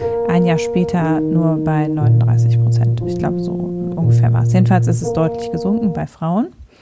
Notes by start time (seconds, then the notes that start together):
0.00 A#3
1.00 D#3
2.00 A#2
3.00 F3
4.02 A#2
5.01 A#3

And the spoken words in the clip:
ein Jahr später nur bei 39 Prozent. Ich glaube, so ungefähr war es. Jedenfalls ist es deutlich gesunken bei Frauen.